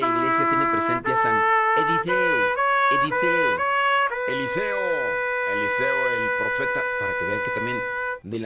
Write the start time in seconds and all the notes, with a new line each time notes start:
0.01 E4
1.04 A4
2.07 B4
2.55 C#5
3.10 B4
3.57 C#5
4.10 B4